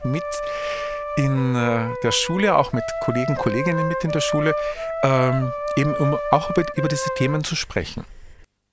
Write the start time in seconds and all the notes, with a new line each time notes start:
0.00 D5
1.34 B4
2.71 E5
3.36 C5
4.06 D5
4.75 E5
5.40 D5
6.75 C5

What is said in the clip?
mit in äh, der Schule, auch mit Kollegen, Kolleginnen mit in der Schule, ähm, eben um auch über, über diese Themen zu sprechen.